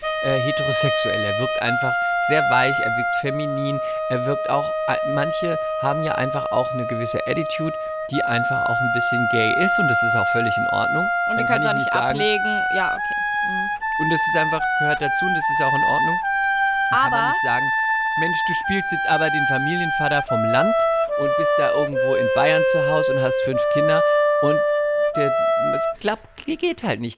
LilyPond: \new Staff \with { instrumentName = "clarinet" } { \time 4/4 \tempo 4 = 74 dis''2 f''2 | dis''1~ | dis''2 f''2~ | f''2. fis''4 |
gis''4 a''4 fis''8 g''8 a''4 | g''4 a''2 g''4~ | g''4 e''4 d''4 c''4~ | c''4 d''2 e''4 | }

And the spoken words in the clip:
äh, heterosexuell. Er wirkt einfach sehr weich, er wirkt feminin, er wirkt auch, äh, manche haben ja einfach auch eine gewisse Attitude, die einfach auch ein bisschen gay ist und das ist auch völlig in Ordnung. Und die können es auch nicht sagen, ablegen. Ja, okay. und das ist einfach, gehört dazu und das ist auch in Ordnung. Dann kann man Aber nicht sagen, Mensch, du spielst jetzt aber den Familienvater vom Land und bist da irgendwo in Bayern zu Hause und hast fünf Kinder und der, es klappt, geht halt nicht.